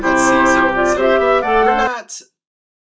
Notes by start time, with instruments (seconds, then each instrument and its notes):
0.00 bassoon C3, clarinet E4, oboe G4, flute C5
0.74 clarinet F4, flute D5
0.96 bassoon C4, clarinet G4, oboe C5, flute E5
1.19 bassoon B3, oboe E5
1.41 bassoon A3, clarinet A4, oboe D5, flute F#5
1.66 oboe C5